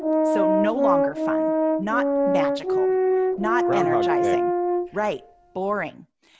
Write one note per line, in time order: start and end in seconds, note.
0.00 0.74 D#4
0.74 1.11 C#4
1.11 1.86 D#4
1.90 2.62 C#4
2.62 3.38 F#4
3.40 4.90 F4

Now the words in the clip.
So no longer fun, not magical, not Groundhog Day. energizing, right? Boring.